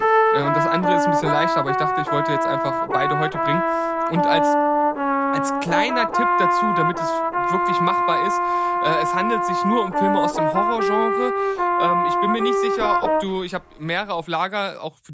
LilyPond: \new Staff \with { instrumentName = "trombone" } { \time 4/4 \tempo 4 = 145 a'4 e'4 d'4 e'4 | fis'4 e'2 fis'4 | e'2 d'2 | cis'4.~ cis'16 d'8 e'8 f'4~ f'16~ |
f'8. e'4 f'2~ f'16~ | f'1 | d'4 dis'8 f'8 g'2 | f'2 g'4 f'8 dis'8 | }